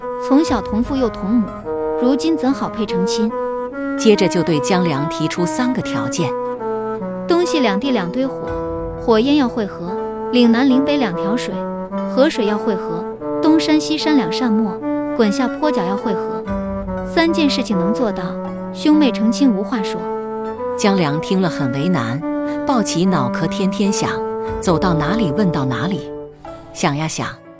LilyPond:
\new Staff \with { instrumentName = "bassoon" } { \time 4/4 \tempo 4 = 73 b4 gis4 dis4 gis8 ais8 | b8 cis'8 dis'8 b8 e'8 dis'8 cis'8 b8 | a8 fis8 b8 b,8 e2 | a4 d8 e8 fis8 g8 a4 |
d4 a4 d'8 cis'8 b8 a8 | g8 fis8 g8 e8 fis4 g4 | a4 b4 cis'4 d'4 | g4 a4 d2 | }